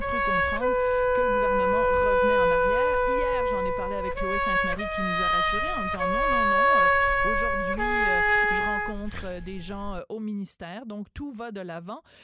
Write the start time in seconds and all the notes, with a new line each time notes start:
0.00 C#5
0.60 B4
4.15 C#5
4.78 D#5
5.98 C#5
7.77 G#4